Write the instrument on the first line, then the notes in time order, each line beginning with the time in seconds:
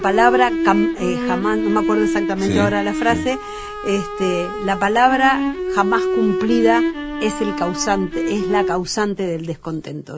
viola
0.00 F#4
0.48 E4
0.99 B3
1.41 E4
2.37 D#4
3.29 G#4
5.07 C#4
5.53 F#4
6.47 E4
6.93 D4
8.12 E4
8.35 F#4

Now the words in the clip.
palabra cam- eh, jamás, no me acuerdo exactamente Sí, ahora la frase, este, la palabra jamás cumplida es el causante, es la causante del descontento.